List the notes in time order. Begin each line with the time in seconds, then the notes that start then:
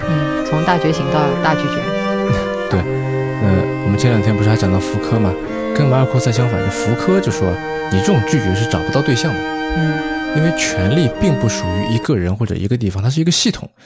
0.00 C4 D#4 D5 D#5
0.45 G4 C5
0.89 F3 G#4 D5
1.38 D4
1.81 G3 G4 B4
2.29 F4
2.72 C3 D#4 G4 C5
4.55 C4
4.98 A#3
5.45 A3 C5 F5
6.34 A#3 D4 A#4
7.27 D#3 D#4 G5
9.31 D#4
9.78 D4
10.22 C4 D#5
10.66 A#3
11.14 G3 A#5
11.59 G#3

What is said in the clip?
嗯，从大觉醒到大拒绝。对，那我们前两天不是还讲到福柯嘛？跟马尔库塞相反，就福柯就说你这种拒绝是找不到对象的，嗯因为权力并不属于一个人或者一个地方，它是一个系统。